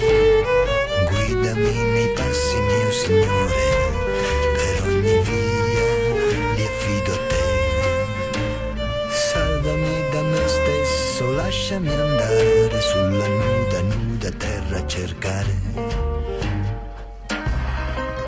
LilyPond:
\new Staff \with { instrumentName = "violin" } { \time 4/4 \tempo 4 = 137 a'4 b'8 cis''8 d''8 cis''8 fis'8 gis'8 | ais'4 b'2 a'8 b'8 | c''4 b'2 g'8 a'8 | ais'2 gis'8 ais'8 c''4~ |
c''1 | d''2 c''2~ | c''2. d''4 | a'4 d''4 c''2 | }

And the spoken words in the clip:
Guidami nei passi mio Signore, affido a te. Salvami da me stesso, lasciami andare sulla nuda, nuda terra a cercare.